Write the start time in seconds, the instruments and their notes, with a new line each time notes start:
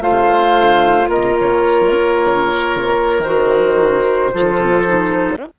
0.00 bassoon A3, clarinet F4, oboe C5, flute F5
1.09 bassoon A#3, oboe A#4, flute D#5
1.38 flute C#5
3.23 bassoon D#3, clarinet F#4, flute C5
4.32 bassoon F3, clarinet F4, oboe A4
4.86 clarinet D#4